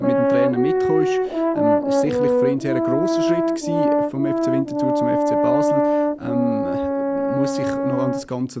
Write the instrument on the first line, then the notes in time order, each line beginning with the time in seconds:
horn
0.00 C#4
0.52 F#4
1.32 E4
1.55 D4
1.81 C#4
2.05 B3
2.57 E4
3.61 D4
4.14 E4
4.65 D4
6.17 C#4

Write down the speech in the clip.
mit dem Trainer mitgekommen ist. Ähm, ist sicherlich für ihn sehr ein grosser Schritt gewesen, vom FC Winterthur zum FC Basel. Ähm, muss sich noch an das Ganze